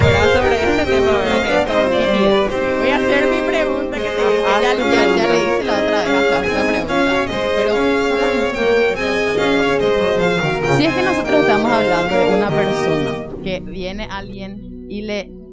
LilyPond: <<
  \new Staff \with { instrumentName = "violin" } { \time 4/4 \tempo 4 = 144 f''4 g''2 f''4 | dis''8 d''4. c''2~ | c''4. dis''2 f''8~ | f''8 cis''4 dis''4 f''4 gis''8~ |
gis''8 f''4 dis''4 f''4.~ | f''8 g''4 gis''4 f''4 dis''8~ | dis''8 f''4 g''8 gis''4 g''4 | f''2 dis''2 | }
  \new Staff \with { instrumentName = "violin" } { \time 4/4 cis''8 c''8 ais'4 dis''4. d''8 | c''4. b'8 g'2~ | g'4. c''2 gis'8~ | gis'8 ais'4 gis'2~ gis'8~ |
gis'8 cis''4 c''4 cis''4.~ | cis''4. dis''4. cis''8 c''8~ | c''4 ais'4 c''4 g'4 | c''4 ais'8 gis'8 g'2 | }
  \new Staff \with { instrumentName = "horn" } { \time 4/4 ais'8 gis'8 g'8 f'8 g'4 c'8 d'8 | dis'8 f'8 g'4 dis'2~ | dis'4. gis'2 f'8~ | f'4. dis'4 cis'4 dis'8~ |
dis'8 f'8 fis'8 gis'2~ gis'8~ | gis'8 ais'4 gis'2~ gis'8~ | gis'4 fis'8 f'8 dis'2~ | dis'4 d'4 ais2 | }
  \new Staff \with { instrumentName = "double bass" } { \time 4/4 ais4 dis'8 d'8 c'8 ais8 a8 b8 | c'4 g4 c'2~ | c'4. gis2 cis'8~ | cis'8 ais4 c'4 cis'4 c'8~ |
c'8 cis'4 gis4 cis'4 c'8~ | c'8 ais4 c'4 cis'4 gis8 | fis8 f8 dis8 cis8 c'4 ais4 | gis4 ais4 dis2 | }
>>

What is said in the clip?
¿verdad? Sobre este tema, ¿verdad? Que es con Bueno, BTS. Sí, voy a hacer mi pregunta que te Ah, que ya, ya, ya le hice la otra vez a esta pregunta. Pero capaz mucha gente se esté preguntando lo mismo. Si es que nosotros estamos hablando de una persona que viene alguien y le,